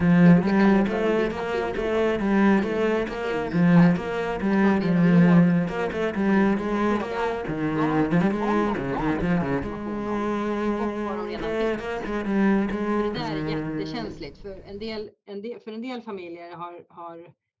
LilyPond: \new Staff \with { instrumentName = "cello" } { \time 4/4 \tempo 4 = 137 f4 g4 a4 ais4 | a4 g4 a4 ais4 | f4 ais4 g4 f4~ | f4 ais8 a8 g4 gis4 |
ais4 dis4. f16 g16 gis4 | cis8 dis8 f8 cis8 gis2~ | gis2 a4 ais8 gis8 | g4 gis4 dis2 | }